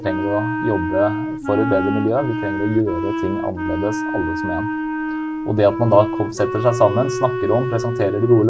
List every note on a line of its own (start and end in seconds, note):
0.00 1.40 D#4
1.40 2.10 C#4
2.11 2.82 D#4
2.83 3.53 E4
3.53 5.64 D#4
5.64 6.34 E4
6.34 8.45 F#4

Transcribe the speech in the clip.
trenger å jobbe for et bedre miljø. Vi trenger å gjøre ting annerledes, alle som en. Og det at man da setter seg sammen, snakker om, presenterer de gode